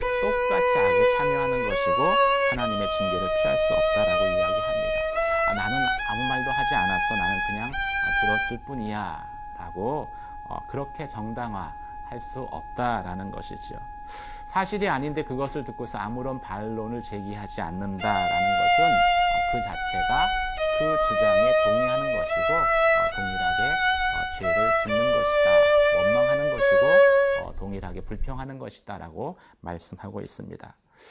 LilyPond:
\new Staff \with { instrumentName = "violin" } { \time 4/4 \tempo 4 = 70 b'2 cis''4 dis''4~ | dis''2 e''8 fis''8 gis''4~ | gis''4 g''4 gis''2~ | gis''1~ |
gis''1~ | gis''4 f''2 fis''4 | dis''2 e''4 fis''4~ | fis''8 e''8 d''2 cis''4 | }